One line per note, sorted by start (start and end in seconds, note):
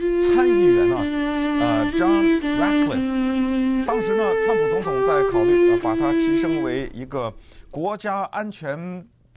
0.00 0.96 F4
0.96 1.92 D4
1.92 2.41 E4
2.41 2.89 D4
2.90 3.86 C4
3.86 4.83 A4
4.83 5.31 G4
5.31 5.79 F4
5.82 6.78 E4